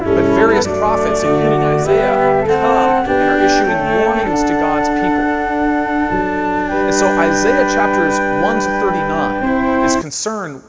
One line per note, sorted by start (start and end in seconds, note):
0.00 0.63 G3
0.00 0.50 C#4
0.00 0.61 E4
0.00 0.63 A4
0.50 0.65 B3
0.63 1.22 F#3
0.63 1.84 A3
0.63 1.24 D4
0.63 1.84 D5
1.22 1.83 D3
1.22 1.85 F#4
1.84 2.44 G3
1.84 2.45 B3
1.84 2.41 G4
1.84 2.45 E5
2.41 3.04 A3
2.41 3.02 A4
2.41 3.07 F#5
2.48 3.05 C4
3.05 3.67 B3
3.05 3.66 D4
3.05 3.67 G4
3.05 4.28 G5
3.66 4.26 A3
3.66 4.25 C#4
3.66 6.69 A4
4.25 6.07 D4
4.25 9.42 D4
4.25 6.10 F#5
6.10 6.71 F#3
6.10 6.67 A5
6.67 9.40 G3
6.67 9.41 B4
6.67 10.01 G5
9.40 10.01 C4
9.40 10.02 E4
9.40 10.02 C5